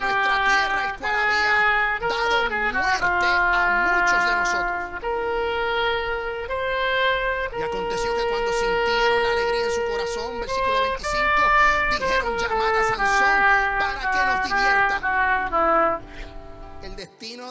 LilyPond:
\new Staff \with { instrumentName = "oboe" } { \time 4/4 \tempo 4 = 120 g'2 gis'2 | ais'4 gis'8 fis'8 f'2~ | f'2 ais'2~ | ais'4 c''2 ais'4~ |
ais'1~ | ais'4 c''4 d''2 | c''8 ais'8 a'4 g'2 | fis'4 g'4 fis'4 e'4 | }